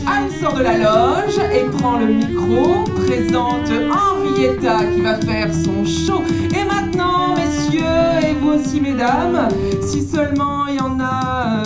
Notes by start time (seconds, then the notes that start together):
0.00 C#4
0.30 D#4
0.61 F4
0.88 F#4
1.18 G#4
1.73 C#4
2.28 F4
2.87 F#4
3.16 E4
3.46 D4
4.01 G4
4.58 F4
5.16 E4
7.16 D4
7.73 C4
8.88 B3
9.46 G3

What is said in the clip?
Anne sort de la loge et prend le micro, présente Henrietta qui va faire son show. Et maintenant, messieurs, et vous aussi, mesdames, si seulement il y en a